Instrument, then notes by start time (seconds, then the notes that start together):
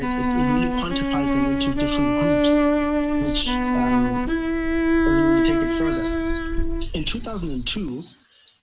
viola
0.00 B3
0.89 C#4
1.75 D4
3.45 B3
4.27 E4